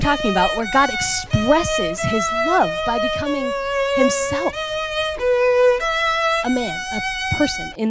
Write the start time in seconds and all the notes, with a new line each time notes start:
0.01 D#5
0.62 F#5
1.30 D#5
1.97 E5
2.60 D#5
3.24 C#5
4.52 D#5
5.19 B4
5.79 E5
6.44 F#5